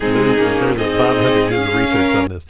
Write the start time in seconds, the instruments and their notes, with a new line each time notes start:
0.00 cello G#3, viola C4, violin D#4 G#4
0.36 cello A#3, viola C#4
0.77 cello C4, viola D#4, violin G#4 D#5
1.50 cello C#4, viola C#4, violin F5
1.90 violin A#4